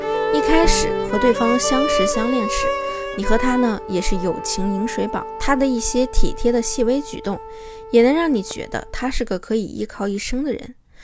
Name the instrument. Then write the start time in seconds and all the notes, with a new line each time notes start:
violin
0.01 A4
1.09 B4
1.34 C#5
1.61 D5
2.12 C#5
3.22 B4
3.75 A4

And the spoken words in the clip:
一开始和对方相识相恋时，你和他呢也是友情饮水饱，他的一些体贴的细微举动，也能让你觉得他是个可以依靠一生的人。